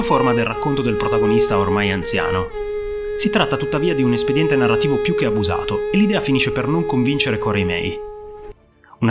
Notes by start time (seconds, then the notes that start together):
0.00 A#4
0.51 G#4
2.01 A#4
2.50 G#4